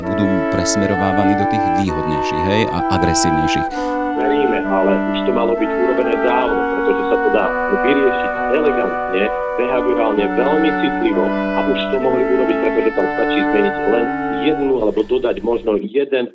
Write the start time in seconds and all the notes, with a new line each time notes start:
0.00 C#4 E4 A4 E5
0.91 D4 F#5
1.38 E4 G5
1.83 D#4 F#4 B4 A5
2.75 E4 G5
3.69 B3 D4 F#5
4.13 A3
4.62 G3 E5
5.54 A3 C#4 A4
6.02 G4
6.45 A#3 F#4 F#5
7.39 B3 D5
8.32 B2
9.24 B3
9.69 D4
10.15 F#3 A4 F#5
11.05 G3 B4 E5
11.98 A3 C#4 A4
12.90 D3 D4 F#5
13.84 C#4